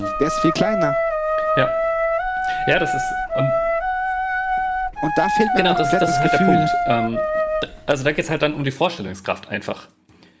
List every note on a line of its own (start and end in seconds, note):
0.00 0.55 D#5
0.56 1.10 E5
1.10 1.65 D#5
1.65 2.18 E5
2.18 3.27 F#5
3.29 3.80 E5
3.80 4.89 F#5
4.95 5.47 G#5
5.47 5.74 F#5
5.74 7.10 F5
7.12 7.66 D#5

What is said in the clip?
Mhm. Der ist viel kleiner. Ja. Ja, das ist, und und da fehlt mir genau, das, das ist halt Gefühl. der Punkt. Ähm, also da geht es halt dann um die Vorstellungskraft einfach.